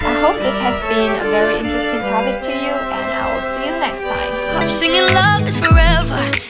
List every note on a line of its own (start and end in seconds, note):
0.00 0.38 D4
0.00 0.39 A4
0.00 0.21 E5
0.00 0.38 F5
0.21 0.80 D5
0.38 0.79 G3
0.38 0.82 A#4
0.38 1.21 E5
0.80 1.21 A3
0.80 0.99 A4
0.80 1.20 C#5
0.99 1.18 G4
1.18 1.60 D3
1.18 1.58 F4
1.18 1.61 A4
1.18 1.62 D5
1.60 2.01 D4
1.60 2.01 A4
1.60 2.01 D5
1.60 2.43 F5
2.01 2.39 G3
2.01 5.21 G4
2.01 2.40 B4
2.39 4.00 C4
2.39 4.01 C5
2.39 3.99 E5
3.99 4.83 B3
3.99 4.83 D5
3.99 4.80 G5
4.81 5.21 C4
4.81 5.21 C5
4.81 5.21 E5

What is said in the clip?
I hope this has been a very interesting topic to you, and I will see you next time. Pop singing love is forever